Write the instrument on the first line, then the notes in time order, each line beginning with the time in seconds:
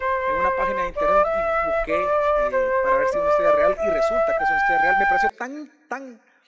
flute
0.00 C5
0.95 D5
1.24 E5
1.88 D5
2.51 C5
3.12 D5
3.76 E5
4.38 G5